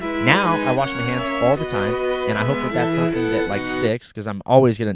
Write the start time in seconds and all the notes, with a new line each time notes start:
0.00 G#3 E4 B4 E5
0.37 D#4 G#5
0.75 A#3 C#4 C#5 F#5
1.17 E5
1.54 B3 F#4 B4 D#5
2.33 G#3 B3 E5
2.70 E3 E4 A4
2.91 G#4
3.12 B3 A4 F#5
3.48 B2 D#4 F#4